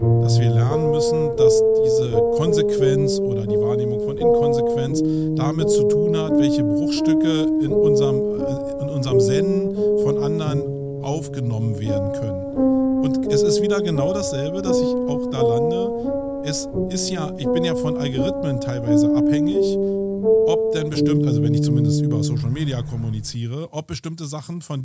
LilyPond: \new Staff \with { instrumentName = "tuba" } { \time 4/4 \tempo 4 = 86 ais,4 ais4 a4 ais8 gis8 | g4 gis4 ais4 dis4 | gis4 d'4 dis'4 gis4 | cis'4 g4 gis4 cis4~ |
cis4 cis'4 c'4 gis4 | cis'4 b4 ais4 cis'4 | fis4 b4 cis'4 d'4 | g4 a4 d2 | }